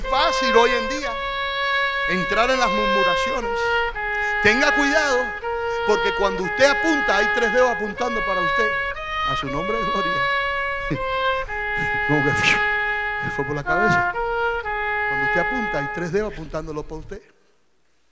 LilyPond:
\new Staff \with { instrumentName = "oboe" } { \time 4/4 \tempo 4 = 119 c''2 cis''2~ | cis''4 c''4.~ c''16 ais'4 gis'16~ | gis'2~ gis'8. ais'4~ ais'16~ | ais'8. gis'2. cis''16~ |
cis''4.~ cis''16 dis''4 cis''4~ cis''16~ | cis''4.~ cis''16 c''4 gis'4~ gis'16~ | gis'2. f'4 | ais'4 gis'2. | }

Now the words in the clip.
fácil hoy en día entrar en las murmuraciones. Tenga cuidado, porque cuando usted apunta, hay tres dedos apuntando para usted. A su nombre de gloria. Como que fue por la cabeza. Cuando usted apunta, hay tres dedos apuntándolo para usted.